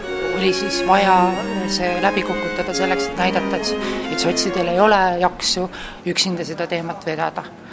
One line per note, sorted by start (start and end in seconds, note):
0.00 0.45 A#3
0.00 0.70 F#4
0.00 1.79 C#5
0.00 0.46 F#5
0.45 0.90 C#4
0.45 0.90 G#5
0.71 0.93 F4
0.91 1.35 F#3
0.91 1.14 F#4
0.91 1.81 A#5
1.14 1.36 F4
1.36 1.82 G3
1.36 2.70 D#4
1.82 2.70 G#3
1.82 2.71 C5
1.82 2.25 G#5
2.25 2.69 F#5
2.69 3.15 C#4
2.69 3.61 C#4
2.69 3.15 G#4
2.69 3.14 F5
3.15 3.60 G3
3.15 3.59 A#4
3.15 4.03 D#5
3.59 4.05 G#3
3.59 4.51 C4
3.59 3.81 G#4
3.81 4.03 F#4
4.03 4.50 A3
4.03 4.97 F4
4.03 4.26 F5
4.28 4.46 D#5
4.46 4.95 A#3
4.46 4.96 A#3
4.46 4.68 C#5
4.76 4.99 D#5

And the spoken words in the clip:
oli siis vaja see läbi kukutada selleks, et näidata, et, et sotsidel ei ole jaksu üksinda seda teemat vedada.